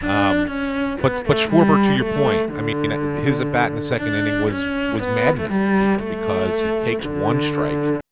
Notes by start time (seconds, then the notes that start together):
0.01 D4
0.47 C#4
1.00 B3
1.25 A3
1.49 G3
1.99 A3
2.48 D3
3.98 D4
4.50 C#4
4.99 B3
5.37 A3
5.49 G3
5.99 A3
7.03 D3